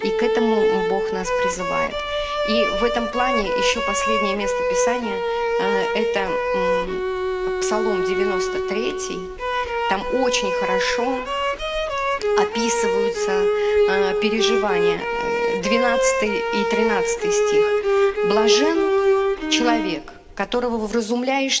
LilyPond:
\new Staff \with { instrumentName = "violin" } { \time 4/4 \tempo 4 = 96 a'2 b'8 cis''8 d''4~ | d''4 cis''8 b'8 cis''4 b'4 | ais'2 b'4 fis'4~ | fis'2. b'8 ais'8 |
b'2 cis''8 dis''8 cis''8 gis'8 | ais'4 gis'2 g'8 gis'8 | ais'4 c''4 ais'4. gis'8~ | gis'8 g'8 gis'4 g'4 dis'4 | }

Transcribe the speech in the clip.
и к этому Бог нас призывает. И в этом плане еще последнее место Писания э,– это Псалом 93, там очень хорошо описываются э, переживания, 12 и 13 стих. «Блажен человек, которого вразумляешь